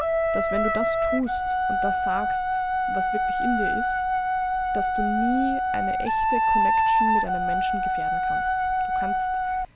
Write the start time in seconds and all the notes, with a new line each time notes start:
0.00 E5
1.25 F#5
6.05 A5
7.25 F#5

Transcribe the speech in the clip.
dass wenn du das tust und das sagst, was wirklich in dir ist, dass du nie eine echte Connection mit einem Menschen gefährden kannst. Du kannst,